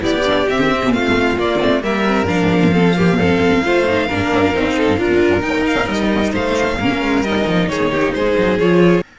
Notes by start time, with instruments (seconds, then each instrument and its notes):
0.00 cello B3, viola E4, violin G4 D5
0.24 viola D4
0.48 viola C4, cello C4, violin E5
0.92 cello A3, violin F4 F5
1.38 cello A#3, viola A#3, violin D5
1.58 cello A3, viola C4
1.82 cello G3, viola A#3, violin A#4 E5
2.06 viola C4
2.25 cello F3, viola D4, violin F5
2.72 viola C4, violin A4
2.95 viola A#3, violin G4
3.18 viola C4, violin A4
3.64 cello A3, viola F4, violin C5
3.86 viola D#4
4.06 cello A#3, viola D4, violin A#4
4.53 cello C4, viola D#4
4.76 violin A4
4.97 cello D4, viola F4, violin A#4
5.40 viola D#4, cello D#4, violin G5
5.66 violin F5
5.87 cello G3, violin D#5
6.31 cello A3, violin C5 F5
6.79 cello A#3, viola C#4, violin A#4
7.01 cello G#3
7.22 cello G3, viola D#4, violin D#5
7.47 cello F3
7.68 cello D#3, violin G#4 C#5
7.91 violin G4
8.13 cello G#3, violin G#4 C5
8.38 cello F#3
8.58 cello F3, viola F4, violin C#5